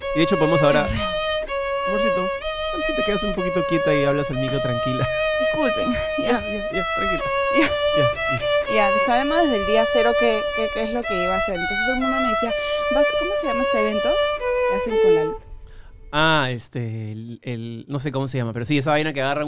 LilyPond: \new Staff \with { instrumentName = "violin" } { \time 4/4 \tempo 4 = 125 cis''2 dis''4 cis''4~ | cis''4 dis''2 cis''4~ | cis''4 dis''2.~ | dis''2 e''4 cis''4 |
d''4 e''8 d''8 cis''4 d''4~ | d''2. e''4 | fis''4 e''4 d''2 | cis''4 d''4 b'4 a'4 | }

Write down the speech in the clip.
Y de hecho podemos ahora... Enredo. Amorcito, ¿qué tal si te quedas un poquito quieta y hablas al micro tranquila? Disculpen, ya, Ya, ya, ya, tranquila. ya. Ya, listo. Ya, sabemos desde el día cero qué, qué, qué es lo que iba a hacer. Entonces todo el mundo me decía, "Vas- ¿cómo se llama este evento? Que hacen con la... Ah, este, el, el- no sé cómo se llama, pero sí, esa vaina que agarran